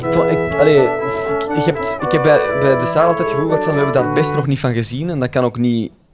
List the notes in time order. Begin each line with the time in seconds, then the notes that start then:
0.00 E3 B3 G#4 E5
0.48 A3 C#4 A4
0.75 B3 D4
0.98 C#4 E4
1.26 A3 C#4
1.46 D4 F#5
1.74 C#4 E4 E5
1.98 B3 F#4 B4 D5
2.23 A3
2.48 G#3 E4
2.74 E3
2.97 A3 A4 C#5
3.24 G#3
3.45 F#3 D4 D5
3.74 E4
3.96 D3 F#4 B4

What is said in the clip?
Ik, vond, ik, allee, ik, ik heb, ik heb bij, bij de Saar altijd het gevoel gehad van we hebben daar best nog niet van gezien. En dat kan ook niet